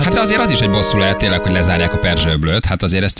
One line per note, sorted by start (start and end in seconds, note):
0.00 1.19 G3
0.00 2.35 D#4
0.00 1.19 A#4
0.00 0.58 D#5
0.62 1.20 C#5
1.19 2.35 G#3
1.19 2.35 G#4
1.19 2.35 B4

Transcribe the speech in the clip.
Hát azért az is egy bosszú lehet tényleg, hogy lezárják a perzsőblőt, hát azért ezt